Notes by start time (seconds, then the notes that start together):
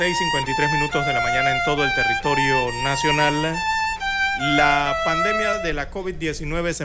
0.00 A#5
0.46 A5
0.91 F5
1.77 G5
2.23 A5
2.67 A#5
3.53 A5
4.00 G5
4.39 F5
4.85 E5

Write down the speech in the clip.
6.53 minutos de la mañana en todo el territorio nacional. La pandemia de la COVID-19 se